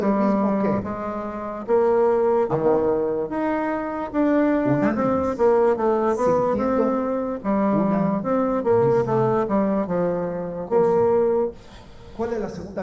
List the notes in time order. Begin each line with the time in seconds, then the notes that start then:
0.00 G3
0.83 G#3
1.66 A#3
2.48 D#3
3.29 D#4
4.12 D4
4.94 C4
5.37 A#3
5.76 A3
6.16 B3
6.56 C4
7.43 G3
8.23 C4
8.63 A#3
9.05 A3
9.48 G3
9.87 F3
10.69 A#3